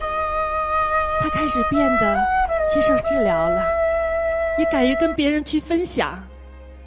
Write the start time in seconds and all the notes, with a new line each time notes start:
0.00 D#5
1.73 E5
2.14 F#5
2.48 E5
2.58 D#5
3.02 E5